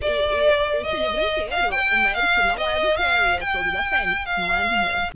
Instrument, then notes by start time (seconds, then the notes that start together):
violin
0.01 D5
0.83 D#5
1.50 F5
1.71 G5
2.14 F5
2.57 D#5
2.97 F5
3.40 G5
4.25 F5